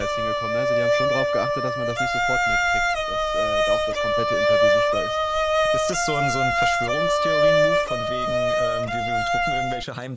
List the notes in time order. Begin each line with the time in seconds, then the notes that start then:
0.00 D5
1.96 F5
2.94 D#5
3.94 D5
4.92 D#5
5.93 F5
6.87 D5
7.87 D#5
8.87 F5